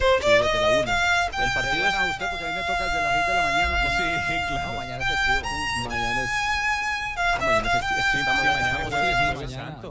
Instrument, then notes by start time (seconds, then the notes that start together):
violin
0.00 C5
0.21 D5
0.42 D#5
0.85 F5
1.32 G5
2.19 F5
4.99 G5
5.43 A#5
5.90 G#5
7.16 F5
7.40 E5
7.63 F5
7.81 G5
8.91 F5